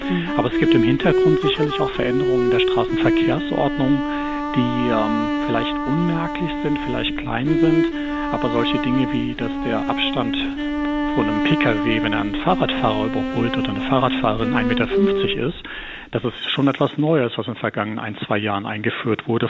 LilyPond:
\new Staff \with { instrumentName = "viola" } { \time 4/4 \tempo 4 = 125 cis'8 d'8 e'4 fis'4 g'16 a'16 g'8 | fis'2 e'4 d'4~ | d'1~ | d'2.~ d'8 e'8~ |
e'8 d'2. cis'8~ | cis'2 d'2~ | d'2 c'2~ | c'2 b4 g4 | }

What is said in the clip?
Mhm. Aber es gibt im Hintergrund sicherlich auch Veränderungen in der Straßenverkehrsordnung, die ähm, vielleicht unmerklich sind, vielleicht klein sind, aber solche Dinge wie, dass der Abstand von einem Pkw, wenn er einen Fahrradfahrer überholt oder eine Fahrradfahrerin 1,50 Meter ist, das ist schon etwas Neues, was in den vergangenen ein, zwei Jahren eingeführt wurde.